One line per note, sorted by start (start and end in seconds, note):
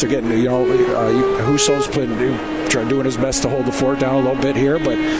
0.00 0.23 D#4
0.24 0.48 E4
0.50 0.95 F#4
0.95 1.42 G4
1.42 1.88 G#4
1.88 3.30 D#4
3.30 4.72 C#4
4.74 5.19 D#4